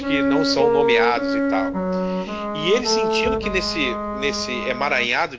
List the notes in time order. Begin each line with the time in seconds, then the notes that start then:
0.00 C#4
0.56 A#3
1.15 C#4
1.73 F#3
2.26 G#3
2.83 A3
3.41 G#3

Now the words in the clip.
que não são nomeados e tal. E eles sentindo que nesse, nesse emaranhado